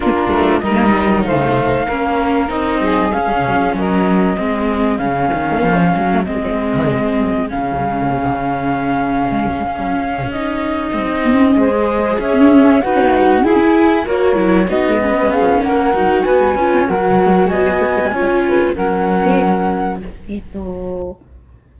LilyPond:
<<
  \new Staff \with { instrumentName = "flute" } { \time 4/4 \tempo 4 = 96 ais'4 dis''4 f''2 | dis''4 f''4 dis''2 | f''2 dis''2 | f''1~ |
f''8 dis''2. e''8~ | e''8 fis''4 gis''4 cis''4 dis''8~ | dis''8 f''8 fis''4 gis''4 fis''4 | gis''2 fis''2 | }
  \new Staff \with { instrumentName = "saxophone" } { \time 4/4 f'4 ais'4 c''4 ais'4~ | ais'8 gis'4. ais'4 gis'4~ | gis'1~ | gis'1~ |
gis'2~ gis'8 c''4 cis''8~ | cis''8 b'4 gis'4 ais'4 fis'8 | b'8 gis'8 ais'4 b'4 ais'4 | dis''4 cis''8 b'8 ais'2 | }
  \new Staff \with { instrumentName = "viola" } { \time 4/4 d'4 dis'2 cis'4 | dis'4 cis'2 c'4 | cis'2 c'2 | cis'1~ |
cis'8 dis'2 gis'4.~ | gis'8 fis'4 e'4 fis'8 e'8 dis'8 | cis'4. fis'4 f'8 fis'4~ | fis'4 f'4 cis'2 | }
  \new Staff \with { instrumentName = "cello" } { \time 4/4 ais8 a8 g4 a4 ais4 | c'4 cis'4 fis4 gis4 | cis8 dis8 f8 fis8 gis2 | cis2.~ cis8 cis'8~ |
cis'4. c'4 gis4 cis'8~ | cis'8 dis'4 e'4 ais8 fis8 b8~ | b4 ais8 dis'8 b8 cis'8 fis4 | b4 cis'4 fis2 | }
>>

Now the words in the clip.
今日着てるフランネルのの、シーアイランドコットンのシャツとセットアップではい。そうですよそう、ねそれが、はい最最初。初かはい。そうそのだから1年前くらいの、えー、と着用画像の撮影からうん。ご協力くださっている方で、えっ、と